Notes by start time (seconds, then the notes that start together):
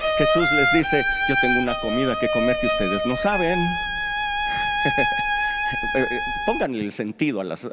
0.00 D#5
0.39 F5
0.83 G5
1.67 D#5
3.31 G#5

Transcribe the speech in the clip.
Jesús les dice, yo tengo una comida que comer que ustedes no saben. Pónganle el sentido a las...